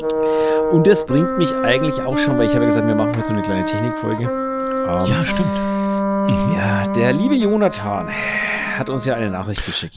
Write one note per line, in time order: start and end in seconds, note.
0.00 1.05 D#3
1.07 2.10 C4
2.10 3.15 D4
3.16 4.22 D#4
4.22 5.26 C4
5.26 7.36 G3
7.39 9.47 G#3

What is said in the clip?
Und das bringt mich eigentlich auch schon, weil ich habe ja gesagt, wir machen heute so eine kleine Technikfolge. Ähm, ja, stimmt. Mhm. Ja, der liebe Jonathan hat uns ja eine Nachricht geschickt.